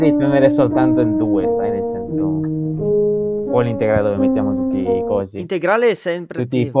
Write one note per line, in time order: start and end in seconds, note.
0.00 0.69 D4
0.71 1.40 D#4
1.41 2.08 A#3
2.08 2.76 D#3
2.79 3.46 G#3
3.46 4.15 C#4
4.17 4.85 C4
4.85 5.19 A#3